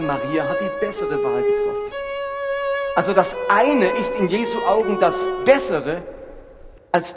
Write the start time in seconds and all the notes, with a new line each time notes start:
0.00 C#5
0.94 G#4
1.91 C#5
3.33 B4
4.31 A#4
4.80 F#4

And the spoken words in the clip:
Maria hat die bessere Wahl getroffen. Also das eine ist in Jesu Augen das Bessere als